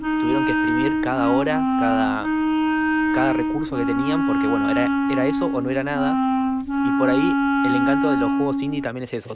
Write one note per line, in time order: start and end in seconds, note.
0.00 1.10 D#4
1.10 1.46 C#4
1.46 2.20 C4
2.20 3.68 D#4
3.69 5.91 C#4
5.91 6.65 C4
6.65 8.87 C#4